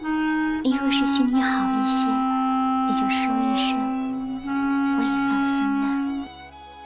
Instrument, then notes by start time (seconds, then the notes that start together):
clarinet
0.00 D#4
0.67 C#4
1.29 C4
4.43 C#4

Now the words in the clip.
你若是心里好一些，你就说一声。”我也放心呐。